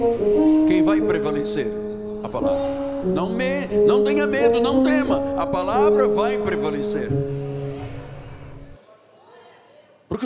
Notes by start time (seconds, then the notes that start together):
0.00 A#3
0.19 G#3
0.35 D#4
0.99 G#3
2.41 C#4
3.02 F#3
3.70 G#3
4.39 A#3
4.71 C4
5.07 C#4
5.72 G#3
7.09 C#3